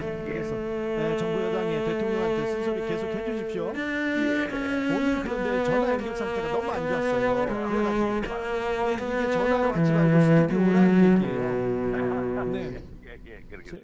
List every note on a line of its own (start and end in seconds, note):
0.00 3.74 A3
3.74 4.49 D4
4.50 5.25 C#4
5.26 5.99 B3
5.99 6.74 A#3
6.74 7.48 B3
7.48 8.23 G#3
8.26 8.99 A#3
8.99 9.74 B3
9.74 10.49 E3
10.50 11.22 F#3
11.22 12.72 B2